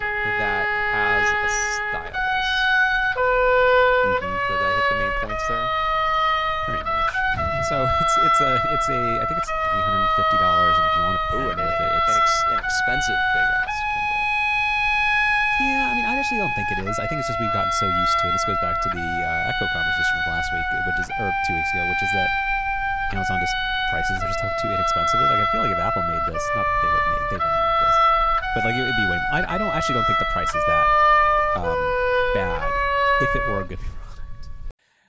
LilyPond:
\new Staff \with { instrumentName = "oboe" } { \time 4/4 \tempo 4 = 57 gis'2 fis''4 b'4 | cis''4 dis''4. e''16 fis''16 e''4~ | e''4 dis''2 e''4 | fis''4 gis''2. |
e''2 fis''2 | g''2 fis''4 e''4~ | e''4 d''4 e''4 fis''4 | e''4 d''4 b'4 cis''4 | }